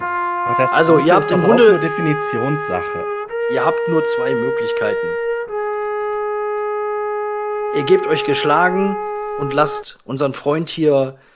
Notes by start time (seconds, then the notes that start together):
0.00 F4
1.10 G#4
3.29 A#4
5.47 G#4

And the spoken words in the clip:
Aber das Also, Gute ihr ist habt im Grunde- nur Definitionssache. Ihr habt nur zwei Möglichkeiten. Ihr gebt euch geschlagen und lasst unseren Freund hier